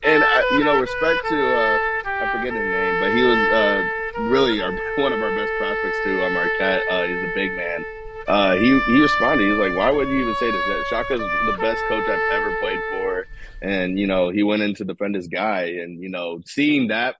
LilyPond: \new Staff \with { instrumentName = "oboe" } { \time 4/4 \tempo 4 = 145 a'4 b'8 a'8 b'4 a'4~ | a'4 g'4 a'2~ | a'2 ais'4 a'4~ | a'1~ |
a'1 | d''1 | cis''2. d''4 | a'1 | }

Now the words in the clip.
And I, you know, respect to uh, I forget his name, but he was uh really our one of our best prospects too on Marquette. Uh, he's a big man. Uh, he he responded. He was like, "Why would you even say this? That Shaka's the best coach I've ever played for." And you know, he went in to defend his guy, and you know, seeing that